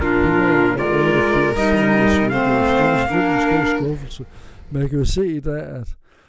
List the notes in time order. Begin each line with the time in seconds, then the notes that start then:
0.00 A#2 D4 F4 A#4
0.76 G#3 F4 A#4 D5
1.55 G3 D#4 D#5
2.29 A3 C4 C5 F5
3.06 A#3 D4 A#4